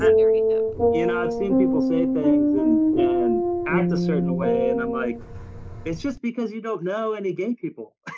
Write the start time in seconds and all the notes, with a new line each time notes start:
0.00 A3
0.78 A#3
1.49 C4
2.22 D4
2.56 D#4
2.96 F4
3.70 F3
4.42 A#3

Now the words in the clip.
I- very hip. you know, I've seen people say things and and act a certain way, and I'm like, it's just because you don't know any gay people,